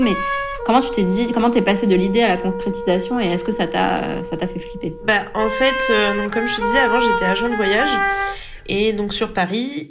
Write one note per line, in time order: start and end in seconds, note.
0.00 0.59 C#5
0.59 5.38 A#4
5.38 6.28 C5
6.31 6.59 G#4
6.59 7.49 A#4
7.49 7.77 G#4
7.77 8.37 G4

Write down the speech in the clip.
mais Comment tu t'es dit, comment t'es passé de l'idée à la concrétisation et est-ce que ça t'a, ça t'a fait flipper? Bah en fait, euh, donc comme je te disais avant, j'étais agent de voyage et donc sur Paris.